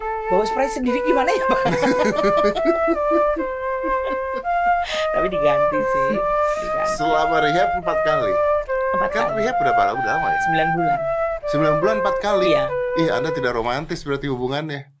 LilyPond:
\new Staff \with { instrumentName = "flute" } { \time 4/4 \tempo 4 = 142 a'2 b'4 c''4 | b'4 d''4 e''4 d''4 | c''2~ c''8 f''4 dis''8~ | dis''8 d''4 c''4 d''4 dis''8~ |
dis''8 f''2 dis''4 d''8~ | d''8 c''4 d''8 e''8 f''4 g''8~ | g''4. f''8 e''4 d''4 | c''4 d''4 b'2 | }